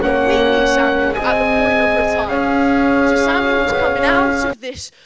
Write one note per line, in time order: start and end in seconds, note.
0.00 1.16 A#3
0.00 1.14 C#4
0.00 1.13 C#5
0.00 1.14 F#5
1.14 2.27 C4
1.14 4.53 G#4
1.14 2.29 D#5
1.14 2.27 G#5
2.27 3.68 C#4
2.27 4.53 C#5
2.27 4.53 F5
3.71 3.96 B3
3.96 4.53 C#4